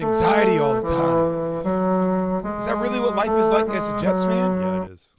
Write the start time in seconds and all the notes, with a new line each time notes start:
0.01 A3
0.82 E3
1.63 F#3
2.43 G#3
3.25 A3
3.66 G#3
4.04 F#3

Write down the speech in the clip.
anxiety all the time. Is that really what life is like as a Jets fan? Yeah, it is.